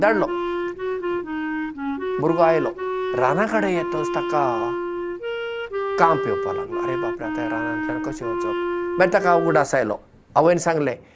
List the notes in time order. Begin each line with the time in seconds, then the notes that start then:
0.00 D#4
0.25 F4
0.75 F#4
0.99 F4
1.23 D#4
1.73 C#4
1.97 F#4
2.24 F4
2.74 F#4
3.46 D#4
3.72 F4
5.19 A#4
5.70 G4
6.68 F4
7.18 D#4
8.19 F4
9.16 G4